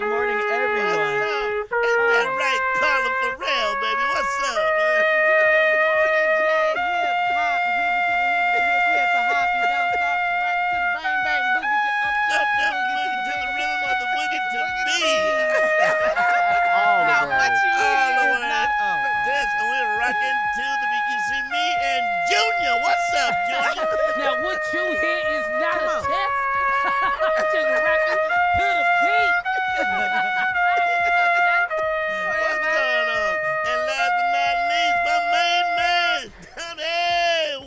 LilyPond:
\new Staff \with { instrumentName = "trumpet" } { \time 4/4 \tempo 4 = 53 gis'4. ais'8 c''4 cis''4 | dis''2 f''2~ | f''4.~ f''16 fis''8 gis''4 fis''8.~ | fis''4~ fis''16 dis''4 f''4 g''8.~ |
g''16 gis''2~ gis''8. f''4~ | f''4 dis''2 cis''4 | dis''4 f''4 fis''4 f''4 | dis''2 f''2 | }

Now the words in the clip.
Morning, everyone. What's up? Ain't Oh. that right, Carla Ferrell, baby? What's up? Good morning, Jay. Hip hop, hippie to the hippie to hip hip hop. You don't stop, rock to the bang bang boogies. You up jump Up, the jump boogie, the boogie to the, to the bang- rhythm of the boogie to boogie to be. All the Now words. what you All hear the is words. not. Oh, oh, That's- okay. We're rocking to the beat. You see me and Junior. What's up, Junior? Now, what you hear is not Come a on. test. I'm just rapping to the beat. What's up, Jay? What's going on? And last but not least, my main man, Tommy.